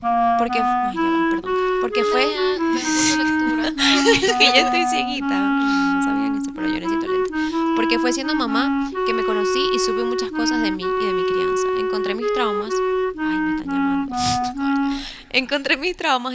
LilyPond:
\new Staff \with { instrumentName = "clarinet" } { \time 4/4 \tempo 4 = 128 ais4 b4 e'4 fis'4 | gis'4 fis'8 e'8 dis'2 | cis'4 b2 cis'4~ | cis'2 dis'8 e'8 fis'8 dis'8 |
e'4. dis'8 cis'4 fis'4~ | fis'2 dis'4 fis'4~ | fis'2 gis'4 fis'4 | dis'4 cis'4 b4 cis'4 | }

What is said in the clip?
porque, ay, ya va, perdón. Porque fue, Andrea, ve un curso de lectura. que yo estoy cieguita, no sabían eso, pero yo necesito lentes. Porque fue siendo mamá que me conocí y supe muchas cosas de mí y de mi crianza. Encontré mis traumas, ay, me están llamando. Coño. Encontré mis traumas